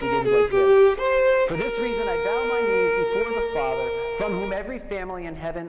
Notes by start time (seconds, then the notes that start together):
0.00 A#4
0.24 G#4
0.50 G4
0.98 C5
1.53 A#4